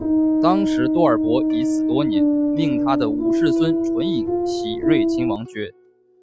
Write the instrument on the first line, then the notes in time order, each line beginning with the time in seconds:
tuba
0.00 D#4
2.12 D4
3.19 E4
4.27 F4
4.82 E4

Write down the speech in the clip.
当时多尔伯已死多年，命他的五世孙纯颖袭睿亲王爵。